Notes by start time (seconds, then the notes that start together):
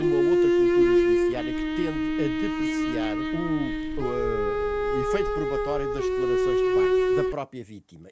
0.00 F4
1.35 D#4
4.00 G#4
5.98 F#4